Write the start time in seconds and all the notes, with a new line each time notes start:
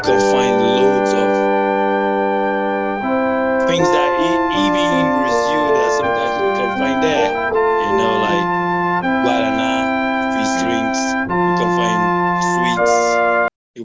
0.00 G3 D4 B4 G5
3.02 C4 E4 C5
3.77 F4 A5
4.15 E4
4.53 D4 D5
4.89 C4
5.28 A#3
5.65 A3
6.02 A#3 G5
6.37 G3
6.75 C4 E4 C5
7.13 A#3 D4
7.33 E4
7.49 A3 F4 A5
7.88 G3
8.27 F3
9.01 C4 E4 G5
11.27 F3 F4 A5
12.76 A#3 D5 F5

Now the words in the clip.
can find loads of things that even in Brazil that sometimes you can find there. You know, like guarana, fish mm. drinks. You can find sweets. You